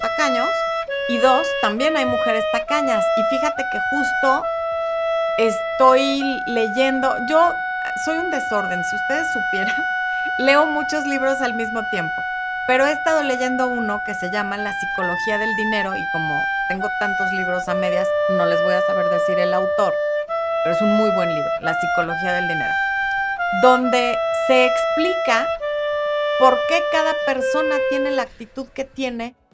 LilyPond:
\new Staff \with { instrumentName = "clarinet" } { \time 4/4 \tempo 4 = 68 e''4 cis''4 dis''4 e''4 | fis''4 e''2 fis''4~ | fis''1~ | fis''1~ |
fis''8 g''8 a''4 g''4 fis''4 | d''2. e''4~ | e''8 f''8 g''4. f''8 e''4~ | e''4 d''2 c''4 | }